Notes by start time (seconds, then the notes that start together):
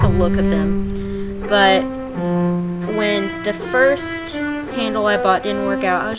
0.00 G3
1.46 C4
2.15 F3
2.87 E4
3.63 F4
3.97 E4
4.31 D4
4.69 C4
5.05 B3
5.41 C4